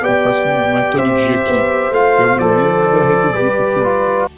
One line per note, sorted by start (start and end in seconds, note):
0.00 0.95 B3
0.00 1.92 G4
0.00 0.97 D5
0.00 0.98 G5
0.97 1.45 C4
0.97 3.34 C5
0.97 1.93 E5
1.47 1.90 B3
1.90 2.38 A3
1.90 2.40 F4
1.90 2.38 F5
2.38 3.34 F3
2.38 3.34 A4
2.38 4.27 D5
3.34 4.27 G3
3.34 3.82 G4
3.34 4.27 B4
3.83 4.27 F4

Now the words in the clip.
Confesso que não, não é todo dia que eu me lembro, mas eu revisito esse,